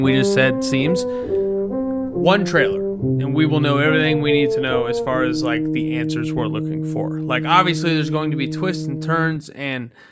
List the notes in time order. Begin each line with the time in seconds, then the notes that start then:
0.03 G3
0.41 C4
0.84 B3
1.28 G3
1.70 C4
2.14 F3
2.55 G3
3.01 C3
3.84 C4
4.04 A#3
4.23 A3
4.69 A#3
5.10 D#3